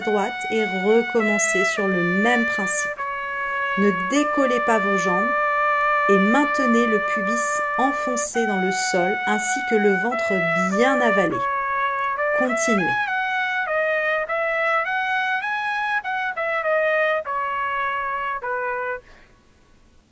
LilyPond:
\new Staff \with { instrumentName = "trumpet" } { \time 4/4 \tempo 4 = 101 fis''2 e''4 d''4~ | d''4 cis''2 d''4~ | d''1~ | d''2 fis''2~ |
fis''4 e''4 d''4 cis''4~ | cis''8 d''8 e''8 gis''8 fis''4 dis''4 | e''4 fis''4 gis''4 fis''8 e''8 | dis''4 cis''2 b'4 | }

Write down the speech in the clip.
droite et recommencez sur le même principe. Ne décollez pas vos jambes et maintenez le pubis enfoncé dans le sol ainsi que le ventre bien avalé. Continuez.